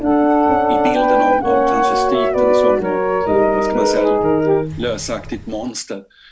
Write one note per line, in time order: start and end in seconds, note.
0.00 0.47 D4
0.00 1.39 D4
0.00 0.95 A4
0.00 0.94 F#5
0.48 0.91 C#4
0.91 1.38 B3
0.91 1.41 B4
0.91 1.40 G5
1.39 2.35 A#3
1.39 1.86 C#4
1.39 2.32 C#5
1.39 2.10 F#5
1.87 3.26 F#4
2.12 2.33 E5
2.32 2.78 B3
2.32 2.78 B4
2.32 2.80 D5
2.78 3.25 F#3
2.78 3.97 A#4
2.78 3.26 C#5
3.26 3.75 G3
3.26 4.66 D#4
3.26 3.72 D#5
3.73 4.21 G#3
3.73 4.19 B4
3.98 4.42 G#4
4.21 4.67 D#3
4.21 4.69 A#4
4.42 4.65 G4